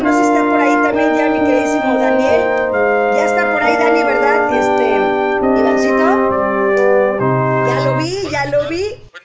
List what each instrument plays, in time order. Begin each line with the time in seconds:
0.00 tuba D4, trombone F4, horn A#4, trumpet F5
0.91 tuba D#4, trombone D#4, trumpet G5
1.38 tuba D4
1.82 tuba C4, horn C5
2.27 tuba A#3
2.71 tuba G#3, trumpet F5
3.60 tuba A#3, trombone D4, horn A#4
4.04 horn G#4
4.49 tuba B3, horn G4, trumpet G5
5.40 tuba C4, trumpet D#5
5.84 trombone C4
6.30 tuba G3, trumpet D5
6.73 trombone B3
7.19 tuba C3, trombone D#4, trumpet C5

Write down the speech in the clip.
no sé si está por ahí también ya mi queridísimo Daniel. Ya está por ahí Dani, ¿verdad? Este, Ivancito. Ya lo vi, ya lo vi. Buen